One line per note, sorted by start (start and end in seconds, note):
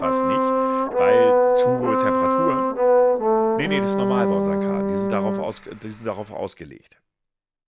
0.00 0.91 C4
0.92 1.83 B3
1.84 2.75 C4
2.75 3.18 B3
3.18 3.63 A3
3.64 5.46 G3